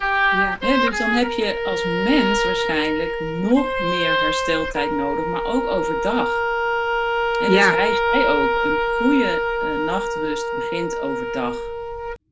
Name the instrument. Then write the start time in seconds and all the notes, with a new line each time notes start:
oboe
0.00 G4
0.61 C5
0.91 G#4
1.22 A#4
3.55 C5
4.74 A#4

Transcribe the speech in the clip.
Ja. Dus dan heb je als mens waarschijnlijk nog meer hersteltijd nodig, maar ook overdag. En Ja. Dus hij zei ook, een goede eh, nachtrust begint overdag.